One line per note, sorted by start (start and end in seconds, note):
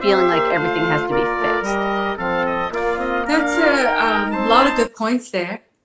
0.00 0.27 C4
0.00 0.55 G4
0.00 1.08 C5
0.00 0.53 E5
0.30 0.55 A#3
0.53 1.08 A3
0.53 1.62 F4
0.53 1.07 F5
1.08 1.35 A#3
1.08 2.17 A#4
1.08 1.64 D5
1.39 1.61 A3
1.61 2.15 G3
1.61 2.16 G4
1.61 2.18 D#5
2.16 2.70 F3
2.16 2.70 C4
2.16 2.71 A4
2.16 2.45 F5
2.45 2.73 D#5
2.70 2.96 A#3
2.70 3.53 A#3
2.70 3.25 F4
2.70 2.99 D5
2.96 3.23 C4
2.96 3.26 D#5
3.25 3.77 D4
3.25 4.32 A#4
3.25 3.77 F5
3.53 3.80 F4
3.77 4.31 D#4
3.77 4.87 D#4
3.77 4.30 G5
4.30 4.87 C4
4.30 4.86 C5
4.30 4.84 A5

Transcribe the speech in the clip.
feeling like everything has to be fixed. That's a um, lot of good points there.